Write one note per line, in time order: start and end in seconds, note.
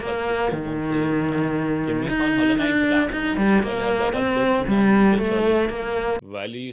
0.00 0.51 A#3
0.51 2.07 D#3
2.08 2.57 D#4
2.57 3.09 D4
3.12 3.36 D#4
3.36 3.62 G3
3.62 4.12 A#3
4.12 4.64 C4
4.67 5.17 G3
5.17 5.69 A3
5.69 6.19 A#3